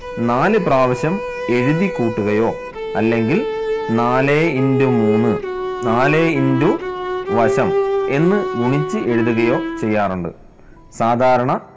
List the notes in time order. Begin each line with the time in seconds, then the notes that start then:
0.00 B4
2.74 A4
4.55 G#4
5.42 F#4
6.34 E4
6.81 F#4
7.26 G4
8.16 F#4
9.08 E4